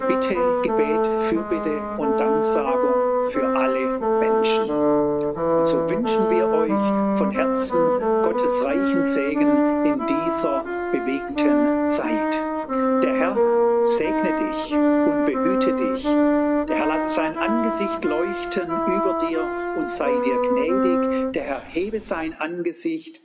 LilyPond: \new Staff \with { instrumentName = "bassoon" } { \time 4/4 \tempo 4 = 90 c'8 b8 a4 gis4 a4 | b4 c'4 a4 d4 | e4 a4 g4 c'8 b8 | a8 b8 cis'4 d'4 e'4 |
f'4 d'4 dis'4 c'4 | ais4 dis'4 d'4 c'4 | d'4 dis'4 e'4 f'4 | e'4 f'4 b4 c'4 | }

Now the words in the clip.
Bitte, Gebet, Fürbitte und Danksagung für alle Menschen. Und so wünschen wir euch von Herzen Gottes reichen Segen in dieser bewegten Zeit. Der Herr segne dich und behüte dich. Der Herr lasse sein Angesicht leuchten über dir und sei dir gnädig. Der Herr hebe sein Angesicht